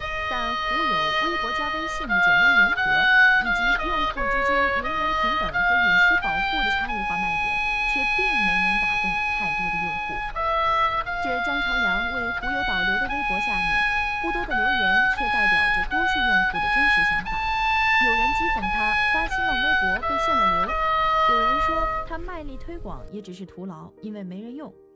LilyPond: \new Staff \with { instrumentName = "oboe" } { \time 4/4 \tempo 4 = 87 dis''2. f''4 | fis''4 f''8 dis''8 cis''4 dis''4 | f''4 g''4 gis''2~ | gis''2. e''4 |
f''2 fis''4 gis''4~ | gis''4 fis''4 gis''4 fis''4 | gis''4 a''2 gis''4 | fis''4 e''4 dis''2 | }